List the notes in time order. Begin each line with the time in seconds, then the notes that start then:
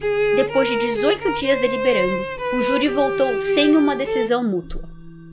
0.01 G#4
0.48 A#4
0.95 G#4
1.19 A#4
1.42 C5
2.37 B4
2.85 G4
4.05 A4